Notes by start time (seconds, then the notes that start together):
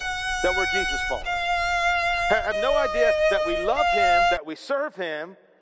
0.00 F#5
1.25 F5
2.50 D#5
3.75 F5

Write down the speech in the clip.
that we're Jesus follower, have no idea that we love him, that we serve him,